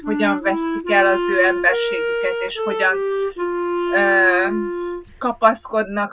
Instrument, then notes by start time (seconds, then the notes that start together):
clarinet
0.00 D4
0.40 E4
0.83 F4
1.66 A#4
2.55 A4
2.89 G4
3.36 F4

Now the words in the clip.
hogyan vesztik el az ő emberségüket, és hogyan ö, kapaszkodnak